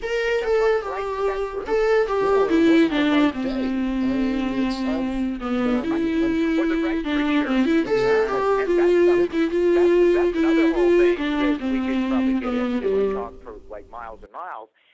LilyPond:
\new Staff \with { instrumentName = "viola" } { \time 4/4 \tempo 4 = 145 ais'4 a'4 g'2 | a'4 g'4 e'4 d'4 | c'1~ | c'4 b4 e'2~ |
e'4 d'4 c'8 e'8 a'4 | g'4 f'4. e'8 f'4~ | f'4 e'4 f'4 d'4 | c'2 b4 g4 | }